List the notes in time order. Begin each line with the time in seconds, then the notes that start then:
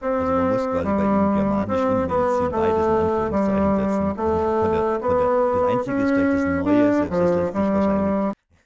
0.01 C4
0.83 G3
1.67 C4
2.08 B3
2.51 A3
3.31 G3
4.16 A3
5.00 B3
5.86 C#4
6.64 D4
7.09 F3
7.53 G3